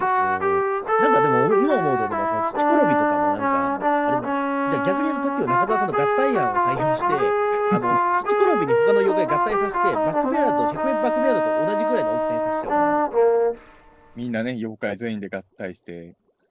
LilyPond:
\new Staff \with { instrumentName = "trombone" } { \time 4/4 \tempo 4 = 142 fis'4 g'4 a'4. g'8 | fis'4 e'4 d'2 | cis'4 d'4 cis'2~ | cis'4 f'8 fis'8 gis'4 fis'8 f'8 |
dis'8 f'16 fis'16 gis'4. f'4 gis'8~ | gis'8 ais'4 dis'8 f'8 g'8 f'8 dis'8 | d'16 c'16 d'4 dis'2~ dis'8~ | dis'2 d'4 ais4 | }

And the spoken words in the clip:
うん。なんかでも、今思うと、でも、その土転びとかもなんか、うんあれ、じゃあ逆に言うと、さっきの中澤さんの合体案を採用して、あの、土転びに他の妖怪合体させて、バックベアード、100名バックベアードと同じぐらいの大きさにさせちゃうとかで。みんなね、妖怪全員で合体して。